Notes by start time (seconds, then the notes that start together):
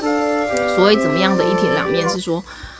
0.00 D4 A4 D5 F5
0.48 B3 G4
0.93 C4 C5 E5
1.28 D5
1.36 F3 A4
1.83 G3 G4 B4
2.04 F4